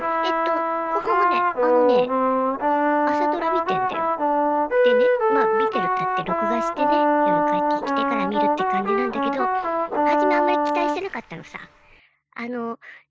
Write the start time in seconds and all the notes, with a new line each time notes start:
0.00 E4
1.06 F4
1.55 B3
2.07 C4
2.60 D4
3.40 E4
3.66 F#4
3.93 E4
4.18 D4
4.70 B4
5.19 A4
5.72 F#4
6.28 E4
6.77 D4
7.85 C#4
8.33 D4
8.58 F#4
8.85 G4
9.14 C#4
9.38 F#4
9.63 E4
9.95 D4